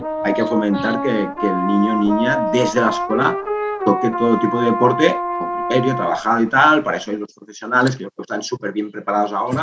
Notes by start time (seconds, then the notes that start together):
0.00 D#4
0.68 C#4
1.36 F4
2.08 D#4
2.75 F4
3.09 G4
3.45 G#4
3.80 F#4
4.12 F4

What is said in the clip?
hay que fomentar que, que el niño o niña desde la escuela toque todo tipo de deporte con criterio, trabajado y tal. Para eso hay los profesionales que están súper bien preparados ahora.